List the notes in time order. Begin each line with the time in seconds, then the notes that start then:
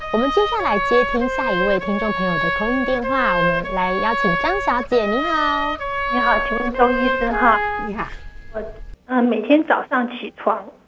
0.00 D#5
0.58 C#5
1.19 C5
1.79 C#5
3.02 C5
3.63 C#5
4.91 D#5
5.79 C#5
6.73 C5
7.31 G#4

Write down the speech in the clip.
我们接下来接听下一位听众朋友的扣音电话，我们来邀请张小姐。你好，你好，请问周医生哈？你好，我嗯，每天早上起床，